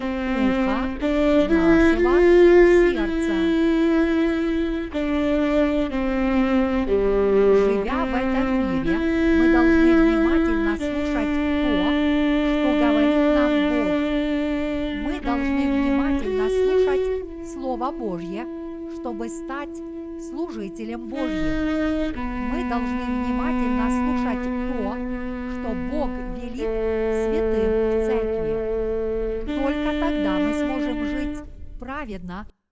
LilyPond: \new Staff \with { instrumentName = "viola" } { \time 4/4 \tempo 4 = 61 c'4 d'8 e'8 f'4 e'4~ | e'4 d'4 c'4 g4 | c'4 e'2 d'4~ | d'2.~ d'8 cis'8~ |
cis'8 fis'4 e'2~ e'8~ | e'4. dis'4 b4.~ | b2. a4~ | a2 d'2 | }